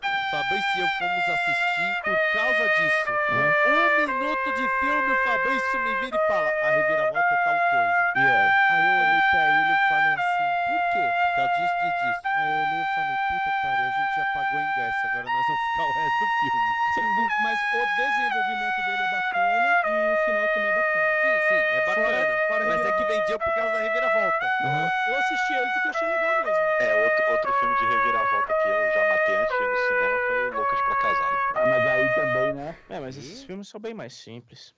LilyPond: \new Staff \with { instrumentName = "trumpet" } { \time 4/4 \tempo 4 = 59 g''4 f''4 dis''4 d''4 | c''2 dis''4 f''4 | g''2 f''2 | g''2. ais''4~ |
ais''4 gis''4 fis''4 f''8 dis''8~ | dis''2. e''4 | fis''4. e''8 dis''4 cis''4 | dis''4 b'4 cis''4 dis''4 | }